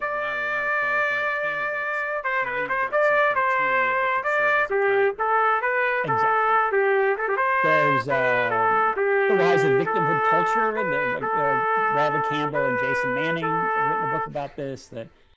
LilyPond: \new Staff \with { instrumentName = "trumpet" } { \time 4/4 \tempo 4 = 134 d''1~ | d''4 c''8 b'8 c''8 d''4 c''8~ | c''4. d''4 g'4 a'8~ | a'8 b'4 a'4. g'4 |
a'16 g'16 c''4. b'4 a'4 | g'2 a'2 | b'4 a'2. | b'2 a'2 | }